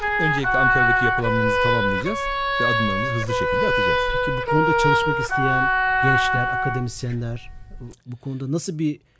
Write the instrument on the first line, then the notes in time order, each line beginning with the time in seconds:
oboe
0.00 G#4
0.42 F#4
1.23 B4
2.04 C#5
3.28 B4
4.47 A#4
5.29 F#4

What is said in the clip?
Öncelikle Ankara'daki yapılanmamızı tamamlayacağız ve adımlarımızı hızlı şekilde atacağız. Peki bu konuda çalışmak isteyen gençler, akademisyenler bu konuda nasıl bir